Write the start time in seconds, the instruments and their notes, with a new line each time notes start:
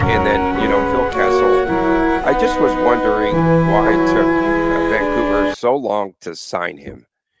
0.00 double bass F#3, viola C#4, saxophone A#4, flute F#5
0.57 double bass G#3, saxophone B4
1.11 double bass A#3, viola F#4, saxophone C#5
1.66 double bass F#3, viola E4, saxophone A#4
2.21 double bass B3, viola D#4, saxophone B4
3.31 double bass E3, viola E4, flute G#5
3.90 double bass F#3
4.43 double bass G#3
4.98 viola D4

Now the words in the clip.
And then, you know, Phil Kessel, I just was wondering why it took uh, Vancouver so long to sign him